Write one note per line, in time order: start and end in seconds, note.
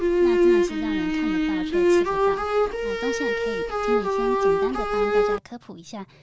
0.00 0.67 F4
0.68 1.69 D#4
1.72 2.05 F4
2.05 2.37 G4
2.37 2.70 G#4
2.72 3.70 A#4
3.70 4.03 G#4
4.03 4.71 G4
4.74 5.38 G#4